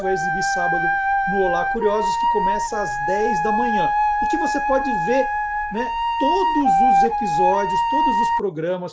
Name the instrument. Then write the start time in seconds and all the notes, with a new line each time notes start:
flute
0.00 G5
1.79 A#5
2.67 G#5
5.74 A#5
6.63 G5
7.09 G#5
7.53 A#5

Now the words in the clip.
vai exibir sábado no Olá Curiosos, que começa às 10 da manhã. E que você pode ver né, todos os episódios, todos os programas,